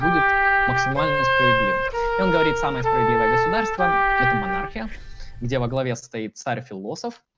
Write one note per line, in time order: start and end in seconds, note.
0.00 0.95 G4
0.95 1.90 C5
1.92 2.83 A#4
2.83 3.77 A4
3.77 4.73 G4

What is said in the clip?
будет максимально справедливым. И он говорит, самое справедливое государство– это монархия, где во главе стоит царь-философ,